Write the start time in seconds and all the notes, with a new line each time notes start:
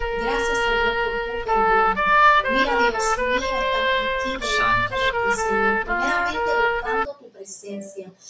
0.00 A#4
1.46 A4
1.95 D5
2.43 C5
2.66 A#4
2.93 A4
3.17 B4
3.40 C5
4.40 D5
4.90 C5
5.12 A#4
5.36 A4
5.86 F4
6.33 A#4
6.85 A4